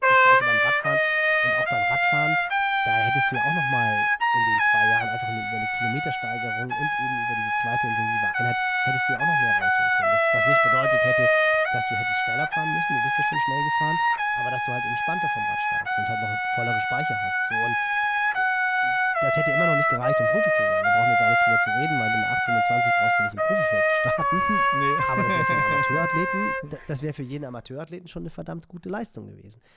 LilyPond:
\new Staff \with { instrumentName = "trumpet" } { \time 4/4 \tempo 4 = 72 c''8 d''8 dis''4 f''4 g''4 | gis''4 ais''8 gis''8 fis''2 | gis''2 fis''4 gis''8 fis''8 | e''4 dis''4 fis''4 gis''4 |
ais''4 gis''2 fis''4~ | fis''4 gis''4 fis''4 e''4 | dis''4 f''4 fis''4 f''4 | dis''4 cis''4 c''2 | }